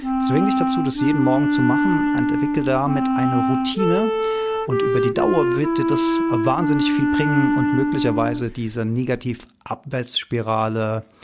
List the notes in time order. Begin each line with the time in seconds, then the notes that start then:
0.00 C4
0.93 D4
2.82 C4
3.74 A4
4.67 G4
5.13 F4
5.60 E4
6.55 D4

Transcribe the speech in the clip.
Zwing dich dazu, das jeden Morgen zu machen und entwickle damit eine Routine. Und über die Dauer wird dir das wahnsinnig viel bringen und möglicherweise diese Negativ-Abwärtsspirale